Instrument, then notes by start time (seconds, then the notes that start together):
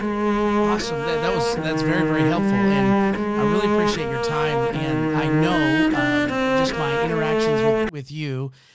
cello
0.00 G#3
0.80 A#3
1.56 D#3
2.34 G3
3.15 G#3
3.95 A#3
4.74 D#3
5.50 D#4
5.94 D4
6.29 C4
6.71 A#3
7.08 A3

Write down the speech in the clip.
Awesome. That that was that's very very helpful, and I really appreciate your time. And I know um, just my interactions with with you